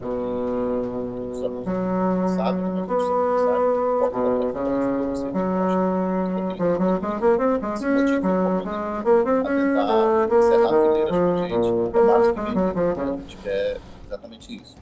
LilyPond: \new Staff \with { instrumentName = "bassoon" } { \time 4/4 \tempo 4 = 146 b,1 | fis2. b4~ | b2 b,4 cis4~ | cis4 fis2. |
f8 fis8 gis8 ais8 c'8 gis8 cis'4 | fis4 gis4 ais8 c'8 cis'4 | a4 ais4 dis4 f4 | ais,4 ais4 gis8 fis8 f8 cis8 | }